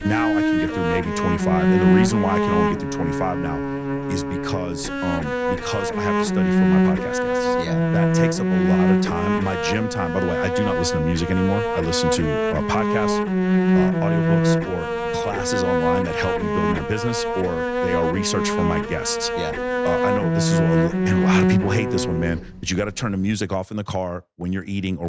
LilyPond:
\new Staff \with { instrumentName = "cello" } { \time 4/4 \tempo 4 = 86 dis'4 ais8 gis8 fis4 gis4 | cis2. cis'8 b8 | ais8 gis8 fis4 b4 e4 | fis4 gis8 ais8 b2 |
ais4 b8 a8 gis4 fis4 | e4 ais4 b4 ais8 gis8 | ais4 b4 gis4 ais4 | b4 e4 fis4 b,4 | }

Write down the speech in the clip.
Now I can get through maybe 25. And the reason why I can only get through 25 now is because um because I have to study for my podcast guests. yeah. That takes up a lot of time. My gym time, by the way, I do not listen to music anymore. I listen to uh, podcasts, uh, audiobooks, or classes online that help me build my business, or they are research for my guests. Yeah. uh, I know this is a, man, a lot of people hate this one, man, but you got to turn the music off in the car when you're eating or